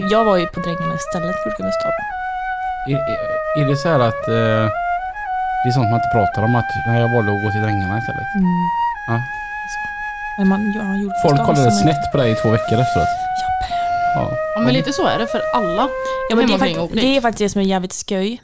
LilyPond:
\new Staff \with { instrumentName = "flute" } { \time 4/4 \tempo 4 = 114 dis''4 cis''4 dis''4 e''8. gis''16 | fis''4. e''8 dis''4 cis''4 | dis''4 f''8 fis''16 gis''16 fis''4 f''4 | g''1 |
ais''4 gis''2.~ | gis''4 f''2 dis''4 | f''4 fis''4 f''4 dis''4 | cis''4 dis''4 c''4 ais'8 c''16 cis''16 | }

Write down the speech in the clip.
Jag var ju på Drängarna istället för jordgubbsdag då. Är, är, är det så här att eh, det är sånt man inte pratar om? Att nej, jag valde att gå till drängarna istället? Mm. Ja. Så. Men man, ja, Folk kollade snett på dig i två veckor efteråt. Japp. Ja. Ja men lite så är det för alla. Ja, men det, är Hemma kring fakt- och dit. det är faktiskt det som är jävligt skoj.